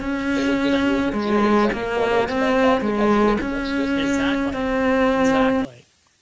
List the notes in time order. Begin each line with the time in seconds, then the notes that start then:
0.00 C#4
1.12 G#3
1.72 A#3
2.28 C4
2.80 G#3
3.40 C#4
4.53 C4